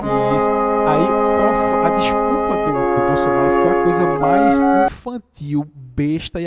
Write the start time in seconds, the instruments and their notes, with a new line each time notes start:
0.00 bassoon G#3, horn C4, saxophone G#4, flute D#5
2.72 bassoon C#3, horn F4, flute C#5
4.19 bassoon C#4, horn C#4, flute F5
4.59 flute F#5